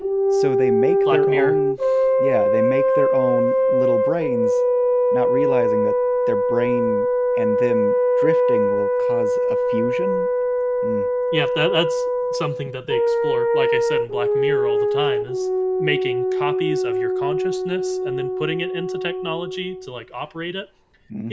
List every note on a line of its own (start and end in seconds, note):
0.00 1.78 G4
1.78 4.18 C5
4.19 12.88 B4
12.88 14.08 A#4
14.09 15.26 G#4
15.26 20.06 F#4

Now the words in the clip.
So they make Black their Mirror. own yeah, they make their own little brains, not realizing that their brain and them drifting will cause a fusion. Hmm. yeah, that that's something that they explore. Like I said in Black Mirror all the time is making copies of your consciousness and then putting it into technology to like operate it. Mhm.